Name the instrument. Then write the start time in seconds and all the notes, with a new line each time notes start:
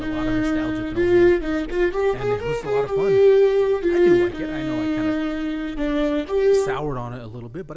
viola
0.00 D#4
0.95 F4
1.41 D#4
1.70 F4
1.92 G4
2.18 G#4
2.40 A#4
2.64 G#4
2.87 G4
3.82 F4
4.32 D#4
5.76 D4
6.27 G4